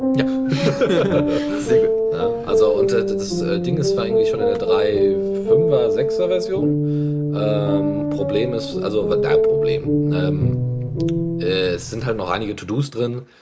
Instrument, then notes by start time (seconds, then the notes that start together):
tuba
0.00 C4
0.54 C#4
1.09 D4
1.66 A3
2.19 A#3
2.48 A3
2.74 G3
3.30 F3
3.82 G3
4.09 A3
4.39 A#3
4.65 A3
4.93 G3
5.44 A3
6.55 D3
7.65 D4
8.17 C#4
8.72 F#3
9.01 G#3
9.26 A3
9.84 D3
10.40 B2
10.96 E3